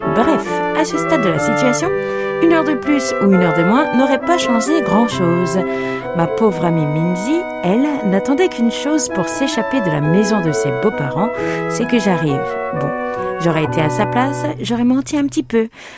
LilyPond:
<<
  \new Staff \with { instrumentName = "trumpet" } { \time 4/4 \tempo 4 = 132 a'4 d''4 e''4 f''4 | d''2~ d''16 e''4 f''8.~ | f''16 g''4 e''4 d''4 c''8.~ | c''16 e''4 fis''2~ fis''8.~ |
fis''1 | gis''4 a''4 gis''4 fis''4~ | fis''8 e''4. gis''4 fis''8 e''8 | d''4 cis''4 b'2 | }
  \new Staff \with { instrumentName = "horn" } { \time 4/4 e'4 a'4 b'16 cis''8. d''4 | b'2~ b'16 c''4.~ c''16~ | c''16 d''4 c''4 b'4 g'8.~ | g'4~ g'16 c''4 b'4.~ b'16~ |
b'1~ | b'4 cis''4 gis'4 cis''4 | b'2. cis''4~ | cis''8 b'4 ais'8 fis'2 | }
  \new Staff \with { instrumentName = "trombone" } { \time 4/4 cis'4 d'4 g'4 a'4 | g'2.~ g'16 a'8.~ | a'16 d'4 e'8 f'8 g'8 d'8 e'8.~ | e'2~ e'16 dis'4.~ dis'16~ |
dis'1 | e'1 | dis'4 gis'4 e'4 fis'4~ | fis'4.~ fis'16 e'16 d'2 | }
  \new Staff \with { instrumentName = "tuba" } { \time 4/4 g4 f4 e4 d4 | g2~ g16 c'8 b8 a8.~ | a16 b4 c'4 g4 c8.~ | c16 c'4 b8 a8 b4.~ b16~ |
b1 | e'8 dis'8 cis'4 b4 a4 | b4 e4 b4 ais4 | b4 fis4 b,2 | }
>>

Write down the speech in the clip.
Bref, à ce stade de la situation, une heure de plus ou une heure de moins n'aurait pas changé grand-chose. Ma pauvre amie Minji, elle, n'attendait qu'une chose pour s'échapper de la maison de ses beaux-parents, c'est que j'arrive. Bon, j'aurais été à sa place, j'aurais menti un petit peu.